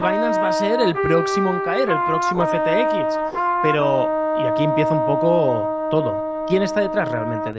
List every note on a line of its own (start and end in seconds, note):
0.00 0.94 D#4
0.94 1.87 G4
1.87 2.35 F4
2.38 3.33 D#4
3.34 3.78 F4
3.78 7.53 D#4